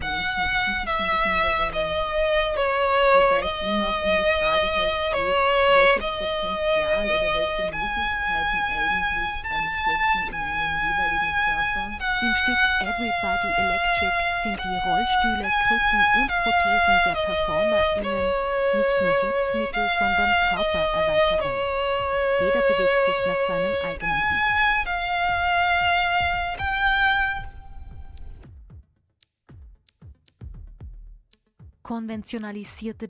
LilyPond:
\new Staff \with { instrumentName = "violin" } { \time 4/4 \tempo 4 = 70 fis''4 e''4 dis''4 cis''4 | dis''2 cis''4 dis''4~ | dis''4 gis''2 a''4 | gis''2 fis''4 f''4~ |
f''4 fis''4 gis''4 f''4 | dis''4 cis''2 f''4 | dis''4 cis''2. | gis''4 f''2 g''4 | }